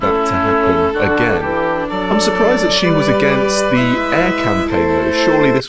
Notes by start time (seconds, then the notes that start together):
0.00 A3 C#4 E4 A4
0.93 D3 D4 F#4
1.39 E3 G4
1.89 F#3 A4 D5
2.81 G3 G4 B4
3.75 G#3 E4 E5
4.67 A3 A4 C5